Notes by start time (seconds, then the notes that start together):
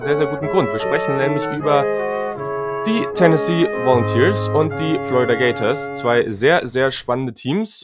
0.00 A3 C#4 C#5 F#5
0.41 G#3 E4 E5
0.78 F#3 A4 D#5
1.18 D#3 E5
1.41 F#5
1.58 G#3 G#4 C5 D#5
1.98 F#4
2.35 C#3 E4 G#4 C#5
3.14 G#3 C#4 D#5
3.71 C4
3.91 G#2
4.65 C#3 C#4 F5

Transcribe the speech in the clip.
sehr, sehr guten Grund. Wir sprechen nämlich über die Tennessee Volunteers und die Florida Gators. Zwei sehr, sehr spannende Teams.